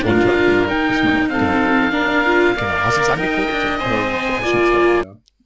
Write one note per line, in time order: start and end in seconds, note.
0.00 0.62 D4
0.00 0.67 F4
0.00 1.29 A#4
0.00 0.68 F5
0.66 1.91 D#4
0.66 1.29 D#4
0.66 1.29 G5
1.29 1.91 C4
1.29 1.92 A4
1.29 3.16 F5
1.91 2.22 D4
1.91 2.54 D4
1.91 2.54 A#4
2.25 2.56 F4
2.55 3.17 A#3
2.55 3.79 A#4
2.55 3.18 D5
3.16 3.48 D#4
3.16 4.42 D#5
3.16 3.78 G5
3.51 3.79 D4
3.79 4.42 C4
3.79 4.42 C5
3.79 5.03 G#5
4.42 5.03 A#3
4.42 5.03 F4
4.42 5.03 D5